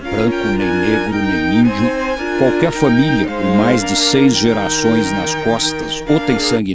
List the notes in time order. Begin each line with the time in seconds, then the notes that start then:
0.00 C#4 F4 A#4 F5
0.31 G5
0.56 D4 G#5
1.07 D#4 G5
1.64 C4 C5 G#5
2.17 D4 F4 A#4
2.74 D#4 G5
3.26 G#3 C5 F5
3.78 A#3 D4 A#4
4.32 D#3 D#4 G5
6.06 A#3 D4 F5
6.33 G#4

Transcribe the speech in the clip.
branco, nem negro, nem índio. Qualquer família com mais de seis gerações nas costas ou tem sangue